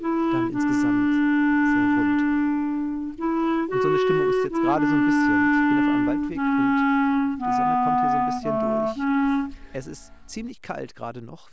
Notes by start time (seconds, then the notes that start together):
0.00 E4
0.50 D4
3.17 E4
3.68 F#4
4.50 E4
4.74 D4
6.32 C#4
7.37 B3
8.41 A3
8.95 C#4